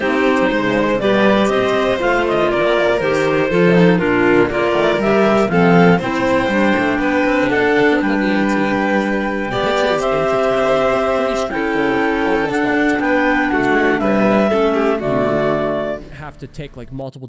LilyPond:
<<
  \new Staff \with { instrumentName = "clarinet" } { \time 4/4 \tempo 4 = 120 c''2 d''4 dis''4 | f''8 dis''8 d''4 c''2 | ais'4 d''4 e''4 f''4 | g''2. fis''4 |
g''1 | e''2. g''4~ | g''4 fis''4 g''4 fis''4 | e''2 d''2 | }
  \new Staff \with { instrumentName = "violin" } { \time 4/4 g'4 c''4 b'4 c''4~ | c''4 ais'2 a'4 | f'4 ais'2 a'4 | c''2 b'4 a'4 |
b'2. d''4 | c''2. a'4~ | a'2 b'4 fis'4 | b'4 a'8 g'8 fis'2 | }
  \new Staff \with { instrumentName = "clarinet" } { \time 4/4 dis'2 g'2 | f'2 g'4 f'8 dis'8 | d'4 f'4 g'4 c'4 | e'4 d'2.~ |
d'2. g'4~ | g'2. e'4~ | e'4 d'2.~ | d'4 cis'4 a2 | }
  \new Staff \with { instrumentName = "cello" } { \time 4/4 c'4 gis4 g4 c'4 | a4 ais4 dis4 f4 | ais,4 ais8 a8 g4 f4 | c'4 g8 a8 b8 c'8 d'4 |
g2. b4 | c'2. cis'4~ | cis'4 d'4 b4 a4 | g4 a4 d2 | }
>>